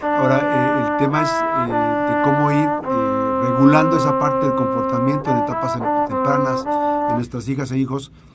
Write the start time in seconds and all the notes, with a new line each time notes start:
0.01 D4
1.12 E4
1.69 D4
2.84 C4
5.24 D4
5.50 E4
5.83 D4
6.09 C4
6.64 D4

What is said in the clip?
Ahora, eh, el tema es eh, de cómo ir eh, regulando esa parte del comportamiento en etapas em, tempranas en nuestras hijas e hijos